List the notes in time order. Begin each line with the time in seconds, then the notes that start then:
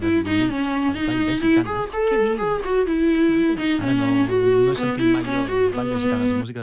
0.02 E4
0.25 D#4
0.49 C#4
0.94 D#4
1.40 E4
1.65 G#4
1.92 A4
2.37 G#4
2.64 F#4
2.86 E4
3.57 D#4
3.80 C#4
4.28 F#4
4.76 B3
4.98 E4
5.24 C#4
5.48 F#4
5.72 B3